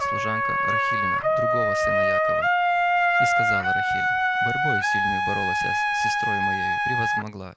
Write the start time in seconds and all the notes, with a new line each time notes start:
0.00 C#5
1.22 D#5
2.42 F5
3.62 F#5
4.81 G#5